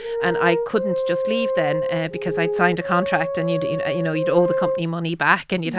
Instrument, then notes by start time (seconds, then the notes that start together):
horn
0.00 A#4
0.71 C5
2.10 G#4
2.77 C#5
4.13 C5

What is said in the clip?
and I couldn't just leave then uh, because I'd signed a contract and you'd you know you'd owe the company money back and you'd mm.